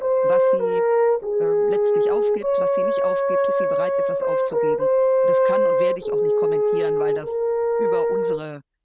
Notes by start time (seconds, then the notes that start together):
0.00 C5
0.59 A#4
1.22 G#4
2.41 C#5
4.21 C5
4.52 A#4
4.78 C5
6.01 G#4
7.23 A#4